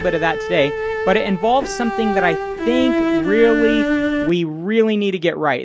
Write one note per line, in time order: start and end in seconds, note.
0.00 1.61 A4
1.64 2.58 G4
2.58 3.23 E4
3.23 4.29 D4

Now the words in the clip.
bit of that today, but it involves something that I think really we really need to get right.